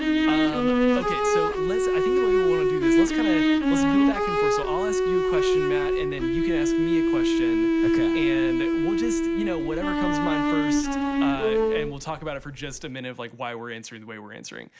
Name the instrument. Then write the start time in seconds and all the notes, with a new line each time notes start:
viola
0.00 D#4
0.52 B3
1.01 G#4
1.54 F#4
2.82 E4
3.09 D#4
3.61 C#4
4.14 G#4
4.63 F#4
6.20 E4
9.81 D4
10.83 C#4
11.39 A3